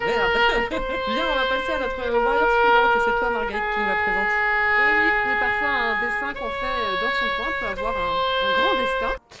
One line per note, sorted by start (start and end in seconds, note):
0.00 0.70 A#4
0.71 2.12 C5
2.12 3.52 A#4
3.52 6.34 G#4
6.34 7.76 C#5
7.76 9.17 C5